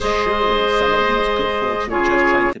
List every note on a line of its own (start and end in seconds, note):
0.00 1.91 G#3
0.00 1.89 G#4
0.00 1.87 C5
0.00 1.89 D#5
1.89 2.53 C#3
1.89 2.53 F4
1.89 2.53 G#4
1.89 2.52 C#5